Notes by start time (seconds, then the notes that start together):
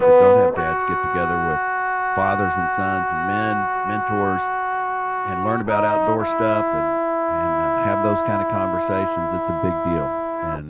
0.00 B3
0.56 F#4
5.68 D#4
6.19 E4